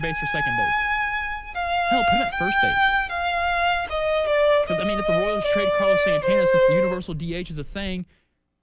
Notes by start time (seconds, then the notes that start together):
0.00 G#5
1.54 F5
2.31 G5
3.09 F5
3.89 D#5
4.26 D5
4.66 D#5
5.44 D5
6.22 C5